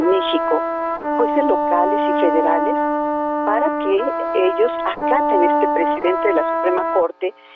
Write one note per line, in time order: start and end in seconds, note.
0.00 1.00 E4
1.01 3.97 D4
3.97 4.97 E4
5.00 6.00 D4
6.02 7.02 E4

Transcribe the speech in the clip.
México, jueces locales y federales, para que ellos acaten este precedente de la Suprema Corte